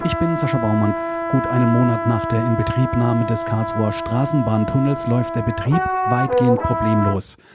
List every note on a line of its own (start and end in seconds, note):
0.00 5.70 E4
5.72 6.28 F#4
6.28 6.56 B3
6.60 7.16 E4